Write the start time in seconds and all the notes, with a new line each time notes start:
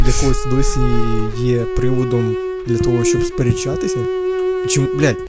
0.00 G#4
1.33 F#4
2.65 F4
3.30 F#4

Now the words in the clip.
для когось досі є приводом для того, щоб сперечатися. Чому, блядь,